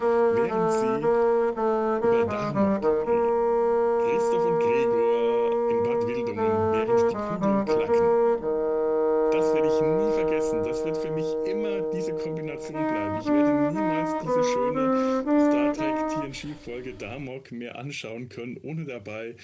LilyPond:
\new Staff \with { instrumentName = "bassoon" } { \time 4/4 \tempo 4 = 118 ais4 a4 ais4 a4 | ais8 gis8 g8 dis8 ais2~ | ais1~ | ais8 a4 ais8 gis8 g8 dis8 ais8~ |
ais8 dis2.~ dis8~ | dis1~ | dis4 dis'4 d'4 dis'4 | b4 c'4 d'4 dis'4 | }